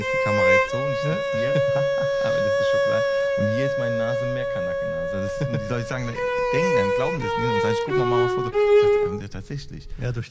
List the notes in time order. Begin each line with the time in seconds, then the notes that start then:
0.00 C5
0.68 C#5
6.15 B4
7.20 A#4
7.89 F#4
8.51 G#4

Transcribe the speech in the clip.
ist die Kamera jetzt so und ich sitze hier, aber das ist Schokolade. Und hier ist meine Nase mehr Kanackennase. Und die Leute sagen, denken dann, glauben das nicht. Und dann sage ich, guck mal, mach mal ein Foto. Ich sage, ja, tatsächlich. Ja, durch